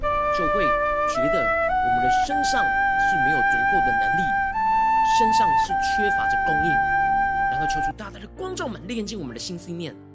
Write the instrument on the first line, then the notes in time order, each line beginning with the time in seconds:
flute
0.02 D5
1.13 E5
1.68 F#5
2.28 G5
4.53 A5
5.68 G5